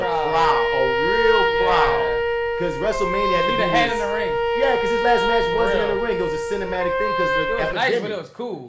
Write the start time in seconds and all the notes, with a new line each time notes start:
0.00 A#4
2.90 C5
3.87 A#4
6.78 C5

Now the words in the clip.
the crowd. crowd, a real Yeah. Because WrestleMania had to be a head in the ring. Yeah, because his last match For wasn't in the ring. It was a cinematic thing because the It was nice, but it was cool.